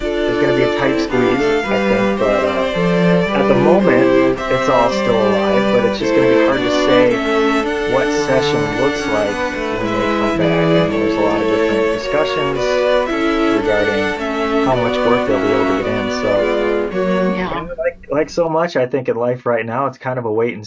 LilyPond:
<<
  \new Staff \with { instrumentName = "violin" } { \time 4/4 \tempo 4 = 110 d''2 f''2 | e''8 d''2~ d''8 c''4 | e''4 d''2 c''4 | d''4 e''4 fis''2~ |
fis''2 e''4 d''4 | cis''2. d''4 | e''4 fis''4 e''4 d''4 | e''4 d''2 cis''4 | }
  \new Staff \with { instrumentName = "violin" } { \time 4/4 a'2 g'8 a'8 b'4 | c''2 b'4 g'4 | c''2 b'4 a'4 | fis'8. a'2.~ a'16~ |
a'4 b'2 gis'4 | a'2 cis''4 b'4 | a'2. fis'4~ | fis'2 f'4 fis'4 | }
  \new Staff \with { instrumentName = "viola" } { \time 4/4 f'4. e'8 d'4 g'4~ | g'4 a'4 g'8 f'8 e'4 | g'2. e'4 | d'4 cis'4 d'2~ |
d'2 e'2~ | e'2 fis'2 | e'4 d'4 cis'4 b4 | cis'4 b4 gis4 ais4 | }
  \new Staff \with { instrumentName = "cello" } { \time 4/4 d'4. c'8 b8 a8 g4 | c'4 f4 g4 c4 | c'4 g2 a4 | b4 a4 d'4 d4 |
d'8 cis'8 b8 a8 gis4 e4 | a2 ais4 b4 | cis'4 d'4 a4 b4 | ais4 b2 fis4 | }
>>